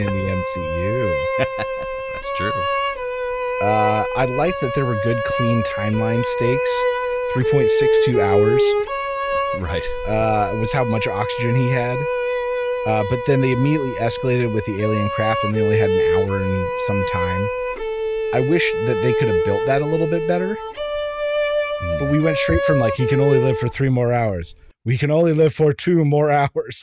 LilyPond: \new Staff \with { instrumentName = "violin" } { \time 4/4 \tempo 4 = 81 c''2. cis''4 | b'2 cis''2 | b'2 a'4 gis'4 | cis''4 b'2.~ |
b'1 | cis''4 a'4 b'2 | a'1 | d''2 cis''4 a'4 | }